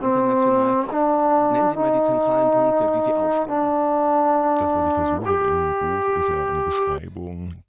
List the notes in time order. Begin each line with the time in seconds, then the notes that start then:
0.00 C4
0.91 D4
1.75 D#4
3.47 D4
5.25 G4